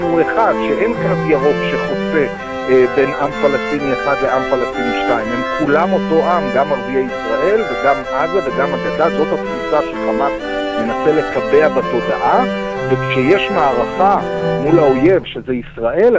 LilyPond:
<<
  \new Staff \with { instrumentName = "violin" } { \time 4/4 \tempo 4 = 127 c''2. d''4~ | d''4 e''2 f''4 | g''4 e''4 f''4 e''4 | d''2. e''4 |
f''4 e''4 d''2 | e''4 c''4 d''4 e''4~ | e''4 d''2 e''4~ | e''2 d''4 e''4 | }
  \new Staff \with { instrumentName = "flute" } { \time 4/4 g'4 a'8 b'8 c''2 | b'4 c''2. | d''4. c''8 g'4 c''4 | b'2. c''4 |
d''4 c''2 b'4~ | b'4 a'4 g'2 | c''2 b'4 c''4 | g'4 a'4 g'2 | }
  \new Staff \with { instrumentName = "cello" } { \time 4/4 e'2 g'4 a'4 | g'2. a'4 | g'2 d'4 e'8 f'8 | g'1~ |
g'2 a'4 g'4 | e'2 d'4 c'8 d'8 | c'4 a'4 g'2 | c'2 b4 c'4 | }
  \new Staff \with { instrumentName = "double bass" } { \time 4/4 c'8 b8 a4 e4 f4 | g4 c'4 b4 a4 | b4 c'4 b4 c'4 | g2. c'4 |
b4 c'4 f4 g4 | gis4 a4 b4 c'8 b8 | a8 g8 f8 fis8 g4 c4 | c'8 b8 a8 g8 f8 e8 d8 c8 | }
>>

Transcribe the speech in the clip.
הוא אחד, שאין קו ירוק שחוצה אה, בין עם פלסטיני אחד לעם פלסטיני שתיים, הם כולם אותו עם, גם ערביי ישראל וגם עזה וגם הגדה, זאת התפיסה שחמאס מנסה לקבע בתודעה, וכשיש מערכה מול האויב, שזה ישראל,